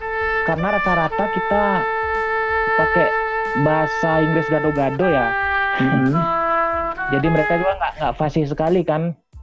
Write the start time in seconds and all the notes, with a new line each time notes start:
0.00 A4
0.57 D5
1.10 A4
4.99 G4
6.11 E4
6.96 F#4
7.22 G#4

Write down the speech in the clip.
karena rata-rata kita pakai bahasa Inggris gado-gado ya. Mm-hmm. Jadi mereka juga nggak nggak fasih sekali kan.